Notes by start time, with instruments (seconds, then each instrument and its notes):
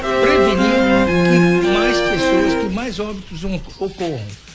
0.00 cello C4, viola G4, violin C5 E5
0.54 cello G#3, viola C4, violin F5
0.80 cello G3
1.07 cello F3, viola F4, violin G#5
1.61 cello A#3, violin D5 G5
2.15 cello C4, viola E4, violin C5
2.46 violin A#4